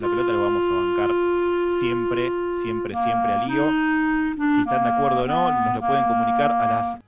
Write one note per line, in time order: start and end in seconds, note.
0.01 2.92 F4
2.92 3.47 A#3
3.47 4.35 D#4
4.36 4.65 D4
4.65 5.23 A#3
5.25 5.79 B3
5.79 6.96 A#3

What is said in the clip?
la Pelota, lo vamos a bancar siempre, siempre, siempre al lío. Si están de acuerdo o no, nos lo pueden comunicar a las